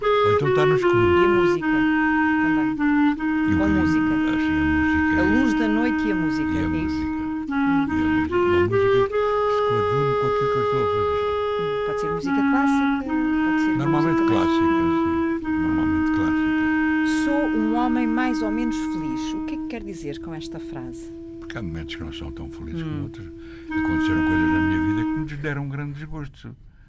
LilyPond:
\new Staff \with { instrumentName = "clarinet" } { \time 4/4 \tempo 4 = 76 gis'8 fis'8 f'4 dis'4. d'8 | dis'1~ | dis'4. cis'8 dis'8 f'8 g'8 gis'8~ | gis'2.~ gis'8 cis'8~ |
cis'8 dis'4 e'2 dis'8~ | dis'1~ | dis'4 e'2.~ | e'2 dis'2 | }